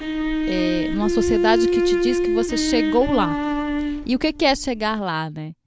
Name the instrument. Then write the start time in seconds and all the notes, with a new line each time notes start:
viola
0.00 D#4
1.00 F4
2.49 D#4
3.02 D4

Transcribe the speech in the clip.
é, numa sociedade que te diz que você chegou lá. E o que, que é chegar lá, né?